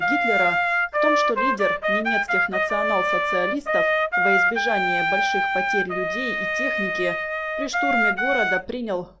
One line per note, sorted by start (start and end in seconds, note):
0.00 0.91 F5
0.92 1.35 D5
1.35 1.58 C5
1.58 1.81 D5
1.82 2.04 D#5
2.04 2.27 G5
2.28 2.50 F5
2.52 2.69 D#5
2.69 3.60 D5
3.65 4.11 D#5
4.11 4.55 F5
4.55 5.89 G5
5.89 7.70 D#5
7.72 8.16 F5
8.16 8.62 F#5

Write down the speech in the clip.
Гитлера в том, что лидер немецких национал-социалистов во избежание больших потерь людей и техники при штурме города принял